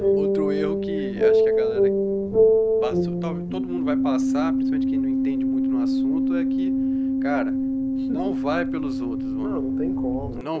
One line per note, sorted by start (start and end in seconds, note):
0.00 1.15 G3
1.18 1.74 A3
1.74 2.32 G3
2.33 2.91 A3
2.91 3.48 F3
3.49 10.41 C4